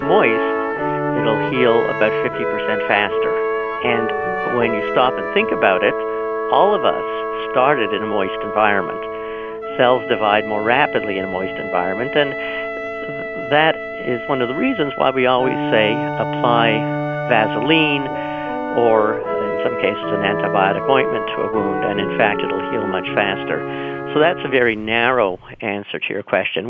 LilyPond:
<<
  \new Staff \with { instrumentName = "trumpet" } { \time 4/4 \tempo 4 = 78 a'4. b'8 cis''4 b'4 | cis''4 d''4 e''8 d''8 cis''4~ | cis''1~ | cis''8 e''2.~ e''8~ |
e''1 | fis''1~ | fis''4 e''4 d''4 cis''4 | b'4 a'4 gis'2 | }
  \new Staff \with { instrumentName = "horn" } { \time 4/4 e'4 fis'8 gis'8 a'4 b'4 | a'2 b'4 a'4~ | a'1~ | a'1~ |
a'1~ | a'1 | b'2 gis'4 a'4~ | a'8 gis'4 fis'8 f'2 | }
  \new Staff \with { instrumentName = "trombone" } { \time 4/4 cis'4 d'4 e'2~ | e'4 fis'4 e'2~ | e'1~ | e'8 cis'2.~ cis'8~ |
cis'1 | d'1~ | d'4 e'2. | fis'8 cis'2.~ cis'8 | }
  \new Staff \with { instrumentName = "tuba" } { \time 4/4 a4 d4 a4 gis4 | a4 gis8 fis8 gis4 a4~ | a1~ | a1~ |
a1 | d2. d'8 cis'8 | b8 a8 gis4 e4 a4 | dis8 f8 fis4 cis2 | }
>>